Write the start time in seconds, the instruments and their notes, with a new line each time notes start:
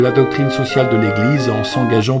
0.00 tuba D#4, trombone G4, horn A#4, trumpet G5
0.36 tuba C4, horn D#5
0.68 tuba G#3, trombone G#4, horn C5, trumpet F5
1.01 tuba A#3, horn D5
1.34 tuba C4, trombone G4, horn D#5, trumpet G#5
1.71 tuba D4, trombone F4, horn F5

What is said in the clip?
la doctrine sociale de l'Église en s'engageant